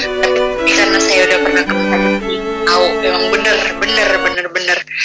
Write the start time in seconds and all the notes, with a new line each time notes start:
0.00 B3 F#4 B4 D5
0.58 C#4 E4 E5
0.83 A4
1.13 D4 F#5
1.37 C#4
1.66 G3 D4 B4 G5
2.19 A3 C#4 A4 E5
3.82 A#3 C#5 F#5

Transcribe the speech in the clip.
Tapi karena saya udah pernah kena jadi tahu emang bener bener bener bener.